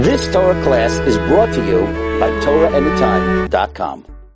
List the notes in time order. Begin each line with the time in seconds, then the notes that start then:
0.00 E3 E4 G#4 B4
1.93 A3 A4 C#5
2.34 G#3
2.69 F#3 F#4 D5